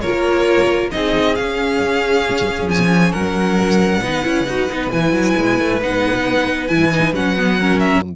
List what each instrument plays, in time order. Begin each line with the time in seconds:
0.00 cello A#3, viola F4, violin A#4 C#5
0.90 cello C4, viola D#4, violin G#4 D#5
1.35 viola C#4, cello C#4, violin F5
2.68 cello F3, violin G#5
3.11 cello F#3, violin A#4 F#5
4.01 cello B3, viola D#4, violin B4
4.23 cello C#4, viola E4
4.46 cello D#4, viola F#4
4.68 cello B3, viola D#4
4.90 cello E3, viola E4, violin G#5
5.12 cello F#3
5.36 cello G#3
5.59 cello A3
5.81 cello B3, viola D#4, violin F#5
6.67 cello E3, viola E4, violin G#5
6.92 viola D#4
7.13 cello F#3, viola C#4, violin F#5
7.37 viola B3
7.59 viola C#4, violin A#4
7.79 violin E5